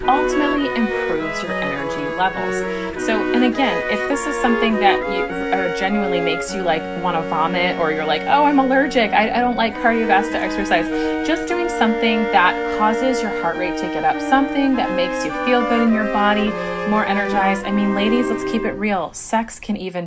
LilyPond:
<<
  \new Staff \with { instrumentName = "trumpet" } { \time 4/4 \tempo 4 = 102 b'8 cis''8 dis''4 e''8 dis''8 cis''4~ | cis''4 b'4 dis''4 cis''4 | dis''8 f''8 fis''4 f''4 fis''4~ | fis''1~ |
fis''4. gis''4 fis''4 f''8~ | f''2. g''4~ | g''4 gis''4 g''8 f''8 dis''4 | d''2 c''2 | }
  \new Staff \with { instrumentName = "viola" } { \time 4/4 fis'4 b'2. | ais'4 fis'4 b'4 ais'8 gis'8 | fis'8 gis'8 ais'4 gis'4 ais'4~ | ais'1~ |
ais'8 b'2 ais'4.~ | ais'1~ | ais'4 c''4 d''4 c''4~ | c''4 b'4 g'2 | }
  \new Staff \with { instrumentName = "cello" } { \time 4/4 dis'8 e'8 fis'4 gis'2 | fis'8 e'8 dis'4 gis'8 fis'8 f'4 | dis'8 cis'2.~ cis'8~ | cis'1~ |
cis'8 dis'2. d'8~ | d'2. dis'4~ | dis'2 d'4 g'4 | gis'4 g'8 f'8 dis'2 | }
  \new Staff \with { instrumentName = "bassoon" } { \time 4/4 b,4 b8 ais8 gis8 fis8 e4 | fis4 b,4 b4 ais4 | b4 cis'4 cis4 fis4~ | fis1~ |
fis8 b8 ais8 gis4 dis4 ais8~ | ais2. dis'4 | d'4 c'4 b4 c'4 | f4 g4 c2 | }
>>